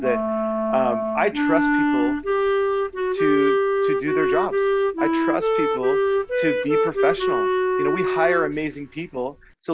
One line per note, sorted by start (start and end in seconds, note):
0.00 1.32 A3
1.32 2.22 D4
2.23 2.90 G4
2.93 3.15 F#4
3.15 4.03 G4
4.03 4.48 F#4
4.49 4.94 G4
4.94 5.38 E4
5.38 5.79 A4
5.79 6.24 G4
6.28 6.67 B4
6.67 6.90 A4
6.94 7.16 G4
7.16 8.51 F#4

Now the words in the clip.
that um, i trust people to to do their jobs. I trust people to be professional you know we hire amazing people so